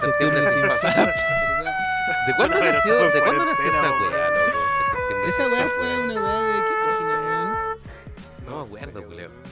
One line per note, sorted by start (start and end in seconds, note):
0.00 0.80 D5
0.80 1.63 E5
1.65 2.47 F#5
2.48 2.88 E5
2.88 3.28 D5
3.28 4.10 C#5
4.11 4.52 D5
4.52 4.94 C#5
4.94 6.15 B4
6.15 7.79 A4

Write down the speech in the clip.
Septiembre sin fap. ¿De cuándo nació, de cuándo esa weón. loco? El septiembre Esa weá fue una weá de. ¿Qué página, weón? No me acuerdo, culeo.